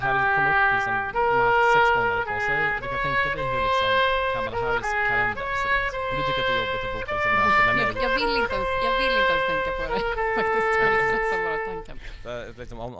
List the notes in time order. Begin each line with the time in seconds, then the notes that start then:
0.00 G4
1.13 A#4
2.26 G#4
2.81 C#5
3.36 C5
4.52 A#4
4.81 G#4
5.36 C#5
5.92 C5
7.07 D5
7.95 C5
8.19 A#4
8.49 C5
9.89 A#4
10.16 A4